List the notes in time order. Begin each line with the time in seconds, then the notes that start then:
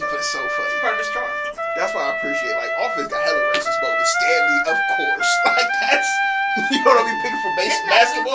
0.00 D5
1.57 E5
3.11 D5
3.64 E5
4.13 F5
4.66 G5
5.19 F5
5.68 G5
6.71 A5